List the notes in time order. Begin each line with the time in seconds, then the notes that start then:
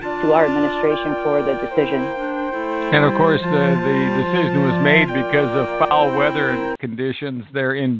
0.00 D4 F4 D5 A5
0.84 A#3 G5
1.70 E4 C5
2.16 D4
2.51 A3 E4
2.96 G3
3.39 F3 F4 A5
3.82 G3
4.23 F3
4.67 D5
4.84 E5
5.07 A#3 D5 G5
5.90 C4 E4 C5
6.37 A#4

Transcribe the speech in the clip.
to our administration for the decision. And of course, the the decision was made because of foul weather conditions there in